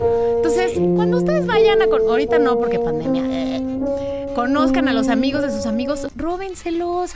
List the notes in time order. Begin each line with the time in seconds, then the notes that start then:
0.00 A#3
0.75 F3
1.51 A3
2.27 A#3
3.03 C4
3.80 C#4
4.56 C4
5.33 C#4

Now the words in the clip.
Entonces, cuando ustedes vayan a... con- ahorita no, porque pandemia. eh, conozcan a los amigos de sus amigos, róbenselos.